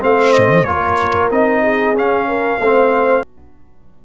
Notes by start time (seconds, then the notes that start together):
0.00 A3 C4 C5 F5
0.32 D#5
0.64 A#3 F4 A#4 C#5
1.30 C4 D#4 D#5
1.61 G#4
1.94 C#4 F5
2.28 A#4
2.59 A3 C4 C5